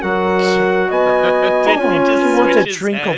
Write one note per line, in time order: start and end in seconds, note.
0.00 0.90 F#3
0.00 1.76 F#4
0.00 0.88 A#4
0.00 0.90 F#5
0.88 1.75 B3
0.88 1.76 D#5
0.88 2.65 G#5
1.75 2.63 C#4
1.75 2.65 F4
1.75 2.20 C#5
2.21 2.65 B4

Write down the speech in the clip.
Remember? Did oh, he just you want a drink head?